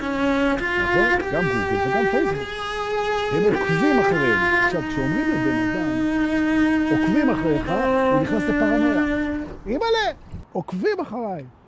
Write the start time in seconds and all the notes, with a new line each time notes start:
0.00 C#4
0.59 F4
1.20 G4
2.33 G#4
3.54 G4
4.12 F4
4.70 D#4
7.66 C4
8.26 D4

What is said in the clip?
נכון? גם גוגל וגם פייסבוק. הם עוקבים אחרינו. עכשיו, כשאומרים לבן אדם, עוקבים אחריך, הוא נכנס לפרנויה. אימא'לה, עוקבים אחריי.